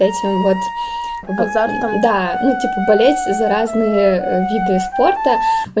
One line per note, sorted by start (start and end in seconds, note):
0.00 1.23 A#5
1.26 2.23 G#5
2.23 3.65 F#5
3.65 4.15 E5
4.17 4.90 F#5
4.91 5.15 G5
5.15 5.64 A5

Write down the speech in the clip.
этим вот азартом. Да, ну типа болеть за разные э, виды спорта. У